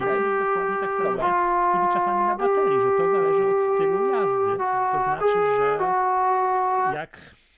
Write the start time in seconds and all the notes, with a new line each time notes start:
0.00 G4
1.21 F4
2.38 G4
4.59 F#4
5.20 G#4
5.79 F#4